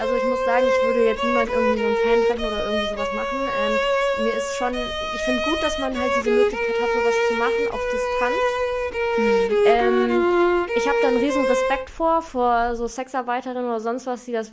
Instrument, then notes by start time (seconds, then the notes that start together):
violin
0.00 C5
1.16 C#5
1.48 B4
1.76 A#4
2.38 D#5
2.96 C#5
4.72 D#5
5.94 C#5
6.23 G#4
6.52 A#4
7.72 B4
8.92 A#4
9.49 G#4
9.80 F#4
10.09 F4
10.67 A#4
11.27 C5